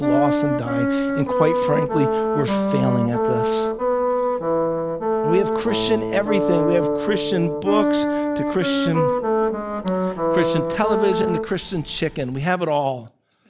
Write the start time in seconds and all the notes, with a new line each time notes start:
0.00 D4
0.64 C#4
1.25 B3
1.88 A3
2.46 G3
3.12 A3
3.78 B3
4.39 E3
4.99 A3
5.64 A2
6.24 D3
7.63 D4
8.59 C#4
8.92 B3
9.21 A3
9.51 G#3
9.84 F#3
10.15 E3
10.81 A3